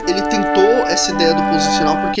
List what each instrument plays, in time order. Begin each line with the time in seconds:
0.00 bassoon D4, cello D4, oboe A4, flute F#5
1.08 bassoon G3, oboe B4, flute G5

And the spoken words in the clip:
ele tentou essa ideia do posicional porque